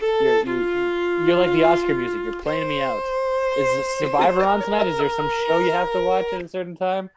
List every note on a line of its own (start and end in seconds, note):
0.00 0.46 A4
0.46 2.42 F4
2.46 4.43 C5
4.43 6.39 A#4